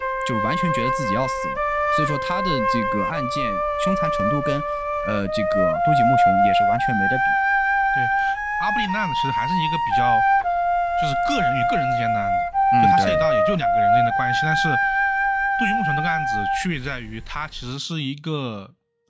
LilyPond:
\new Staff \with { instrumentName = "flute" } { \time 4/4 \tempo 4 = 115 c''2. d''4 | c''2 d''2~ | d''2 dis''4 f''4~ | f''4 g''2. |
gis''4 ais''2 g''4 | f''1 | g''4 dis''4 f''4 g''4~ | g''1 | }